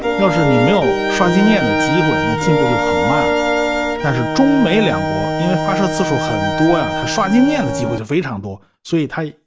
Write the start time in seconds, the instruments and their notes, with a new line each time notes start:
0.00 tuba A#3, horn D4, violin A#4 F5
0.40 tuba G#3
0.80 tuba G3, horn D#4, violin G5
1.23 tuba F3
1.61 tuba D#3
2.37 tuba A#3, horn D4, violin F5
3.99 tuba D#3, horn D#4, violin G5
7.23 horn C#4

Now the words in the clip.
要是你没有刷经验的机会，那进步就很慢了。但是中美两国因为发射次数很多呀，它刷经验的机会就非常多，所以它